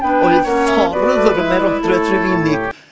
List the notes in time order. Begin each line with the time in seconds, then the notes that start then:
0.00 B3 D4 B4 G5
0.43 A#3 C#4 C#5 F#5
0.66 E5
0.91 B3 F#4 B4 D5
1.14 A3
1.33 G#3 E4 E5
1.58 D5
1.81 A3 A4 C#5
2.27 A2
2.51 G4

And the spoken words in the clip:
oedd ffordd yr ymerodraeth rufeinig